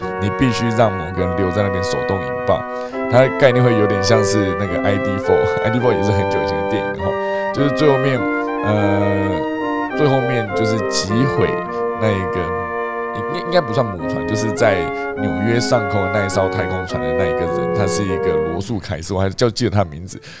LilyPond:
<<
  \new Staff \with { instrumentName = "trumpet" } { \time 4/4 \tempo 4 = 103 cis''2 dis''2~ | dis''4 e''4 d''2 | e''4 fis''4 g''2 | ais''4 dis''4 f''8 g''16 gis''16 g''8 dis''8 |
ais''4 g''4 f''8 dis''8 d''8 dis''8 | d''1 | dis''4 f''4 fis''4 f''4 | fis''4 dis''4 cis''2 | }
  \new Staff \with { instrumentName = "horn" } { \time 4/4 ais'2 b'2~ | b'4 g'8 a'8 b'2 | c''2 b'2 | d''4 c''4 ais'2~ |
ais'4 dis''8 d''8 c''8 ais'8 a'4 | ais'1 | gis'1 | ais'4 fis'4 gis'4 ais'4 | }
  \new Staff \with { instrumentName = "trombone" } { \time 4/4 fis'1~ | fis'4 e'4 fis'4 g'4~ | g'4 a'4 d'2 | g'2 f'4 dis'4~ |
dis'8 f'8 g'4 c'4 f'4~ | f'1 | dis'4 cis'4 gis4 cis'4~ | cis'4 b2 ais4 | }
  \new Staff \with { instrumentName = "tuba" } { \time 4/4 fis2 b2~ | b4 c'4 b4 g4 | c'4 a4 g2~ | g4 c'4 d'4 dis'4~ |
dis'8 d'8 c'8 ais8 a8 g8 f4 | ais1 | c'4 cis'4 c'4 cis'4 | fis4 b4 f4 g4 | }
>>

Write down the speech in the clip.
你必须让某个人留在那边手动引爆。它的概念会有点像是那个 ID Four，ID Four 也是很久以前的电影了哈，就是最后面，呃，最后面就是击毁那一个。应应该不算母船，就是在纽约上空的那一艘太空船的那一个人，他是一个罗素凯斯，我还叫记得他名字。